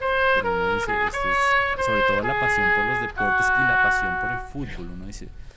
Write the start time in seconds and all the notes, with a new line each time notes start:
0.00 C5
0.43 A#4
0.87 G#4
1.12 C#5
1.77 C5
2.22 G#4
3.16 F#4